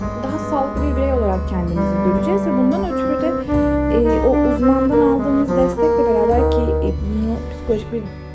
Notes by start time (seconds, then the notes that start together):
0.00 G#3
1.74 G3
2.87 C4
3.46 D4
4.03 D#4
4.30 D4
4.61 C4
4.90 A#3
5.16 G#3
5.47 F3
5.75 A#3
6.35 D#3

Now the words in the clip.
daha sağlıklı bir birey olarak kendimizi göreceğiz ve bundan ötürü de e, o uzmandan aldığımız destekle beraber ki e, bunu psikolojik bir